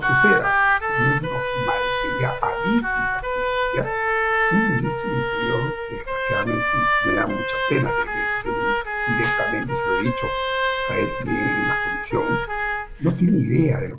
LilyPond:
\new Staff \with { instrumentName = "oboe" } { \time 4/4 \tempo 4 = 149 fis'4 g'4 a'4 b'4~ | b'2 ais'4 fis'4 | b'4. a'2~ a'8 | ais'2. c''4 |
d''2 c''4. ais'8 | gis'4 ais'4 gis'2 | ais'4 c''2. | gis'2 ais'4 gis'4 | }